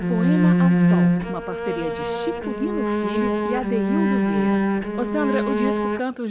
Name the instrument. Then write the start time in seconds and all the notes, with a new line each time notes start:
cello
0.00 F3
1.22 A#3
2.42 G#3
3.62 G3
4.82 G#3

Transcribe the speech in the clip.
Poema ao Sol, uma parceria de Chico Lino Filho e Adeildo Vieira. Ô Sandra, o disco Cantos